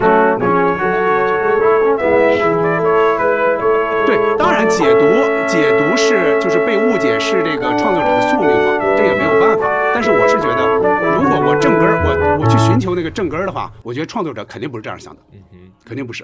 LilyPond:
<<
  \new Staff \with { instrumentName = "trumpet" } { \time 4/4 \tempo 4 = 150 fis'4 cis''2.~ | cis''4 e''4. d''8 cis''4 | b'4 cis''2 d''4 | e''1~ |
e''2. fis''4 | g''4 fis''4 e''2 | d''4 e''4 cis''4 d''4 | cis''8 b'2~ b'8 a'4 | }
  \new Staff \with { instrumentName = "horn" } { \time 4/4 cis'4 gis'4 a'2~ | a'4 e'4 gis'4 a'4 | b'4 a'2.~ | a'1~ |
a'1 | b'4 fis'4 b'4 a'4~ | a'4 b'4 a'4. gis'8 | a'2 gis'4 e'4 | }
  \new Staff \with { instrumentName = "trombone" } { \time 4/4 a4 cis'4 fis'2 | e'8 cis'8 b4 e'2~ | e'2. a4 | cis'1~ |
cis'2. d'4~ | d'2. cis'4 | fis'4 e'2 d'8 e'8 | fis'4 e'4. d'8 cis'4 | }
  \new Staff \with { instrumentName = "tuba" } { \time 4/4 fis4 f4 fis4. gis8 | a4 gis4 e4 a4 | gis4 a4 gis4 fis4 | a1~ |
a2. d'8 cis'8 | b4 a4 g4 a4~ | a4 gis4 a8 cis'8 fis8 e8 | d4 e4 e,4 a,4 | }
>>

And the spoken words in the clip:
的，嗯，这就是当年的《甄嬛传》嘛，被十年解读。对，当然解读解读是就是被误解是这个创作者的宿命嘛，这也没有办法。但是我是觉得，如果我正根儿，我我去寻求那个正根儿的话，我觉得创作者肯定不是这样想的，嗯哼，肯定不是。